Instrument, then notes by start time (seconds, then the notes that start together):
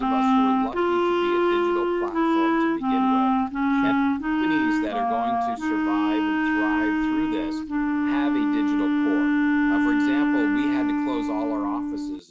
clarinet
0.00 C4
0.73 F4
2.11 E4
2.79 C4
3.51 C#4
4.19 D#4
4.88 A#3
5.57 D#4
7.67 D4